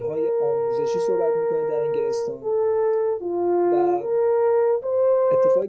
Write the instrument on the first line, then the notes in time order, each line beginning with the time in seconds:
horn
0.00 A#4
2.41 A4
3.20 F4
4.00 A#4
4.82 C5